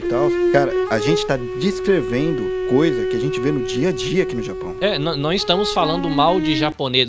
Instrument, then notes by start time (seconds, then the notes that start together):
viola
0.02 F4
0.69 F#4
0.86 G#4
1.35 F#4
5.37 G#4
5.80 C#4
6.27 D#4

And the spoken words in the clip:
e tal. Cara, a gente tá descrevendo coisa que a gente vê no dia a dia aqui no Japão. É, não, não estamos falando mal de japonês.